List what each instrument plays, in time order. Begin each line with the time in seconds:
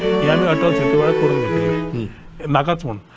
0.00 cello F#3, viola A3, violin F#4 D5
0.23 cello G#3, viola B3
0.47 cello A3, viola C#4, violin E4 C#5
0.69 violin A4
0.96 cello D#3, viola F#4, violin B4
1.45 cello E3, viola E4, violin G#4
1.65 viola D#4